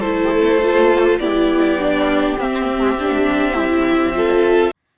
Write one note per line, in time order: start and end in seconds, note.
0.00 1.18 A3
0.00 0.61 E4
0.00 1.18 A4
0.00 1.18 C5
0.62 1.20 F4
1.18 2.36 B3
1.18 1.79 E4
1.18 4.14 G4
1.18 2.36 D5
1.79 2.37 D4
2.38 2.97 C4
2.38 4.72 C4
2.38 4.72 E5
2.99 3.54 D4
3.54 4.13 E4
4.13 4.72 F4
4.13 4.72 A4